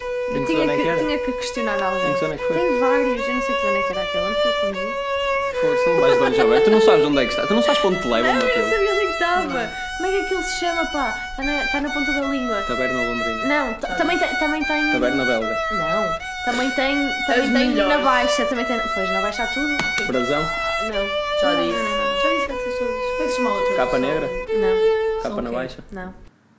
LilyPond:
\new Staff \with { instrumentName = "violin" } { \time 4/4 \tempo 4 = 76 b'2 cis''4 b'4 | cis''4 d''4 cis''4 b'4 | a'4 d''4 e''2 | fis''2~ fis''8 g''8 fis''8 e''8~ |
e''4. fis''4 g''8 fis''8 e''8~ | e''8 fis''2 d''4 e''8~ | e''8 fis''4 e''4 d''4 cis''8~ | cis''8 b'2~ b'8 a'4 | }